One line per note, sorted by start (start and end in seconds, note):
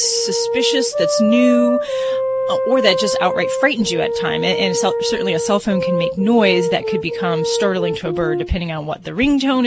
0.00 0.91 A#4
0.91 1.86 D5
1.86 3.75 C5
3.75 5.64 A#4
5.68 6.15 C5
6.17 6.80 A#4
6.80 7.04 A4
7.07 7.75 A#4
7.75 7.99 A4
8.04 8.51 F4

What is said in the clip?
suspicious, that's new. uh, Or that just outright frightens you at time, and, and certainly a cell phone can make noise that could become startling to a bird, depending on what the ringtone